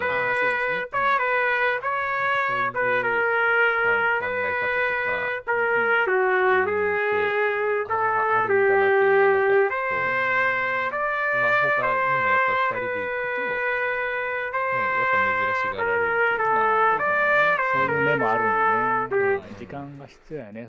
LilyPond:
\new Staff \with { instrumentName = "trumpet" } { \time 4/4 \tempo 4 = 99 b'4. cis''8 b'4 cis''4~ | cis''8 b'8 ais'2 b'4~ | b'4 ais'4 fis'4 gis'4~ | gis'4 a'4 g'2 |
c''2 d''4. c''8~ | c''4 b'2. | c''2 ais'4 a'4 | d''4 c''8 ais'8 a'4. g'8 | }